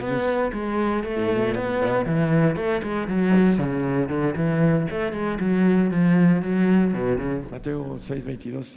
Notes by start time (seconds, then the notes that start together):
0.00 B3
0.52 G#3
1.03 A3
1.54 B3
2.05 E3
2.56 A3
2.83 G#3
3.07 F#3
3.59 C#3
4.09 D3
4.35 E3
4.90 A3
5.12 G#3
5.39 F#3
5.90 F3
6.42 F#3
6.93 B2
7.18 C#3